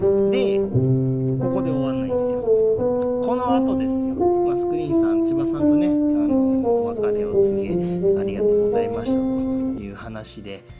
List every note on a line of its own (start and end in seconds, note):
0.00 0.68 G3
0.73 1.39 C3
1.39 2.08 C4
2.08 2.42 B3
2.42 2.77 A3
2.77 3.46 B3
3.46 4.16 C4
4.20 4.89 F4
4.89 5.58 E4
5.59 6.28 D4
6.28 6.63 C4
6.63 6.96 A#3
6.96 7.31 G#3
7.32 7.67 G3
7.68 8.01 F3
8.01 8.36 G3
8.37 8.72 G#3
8.72 9.05 A#3
9.05 9.75 C4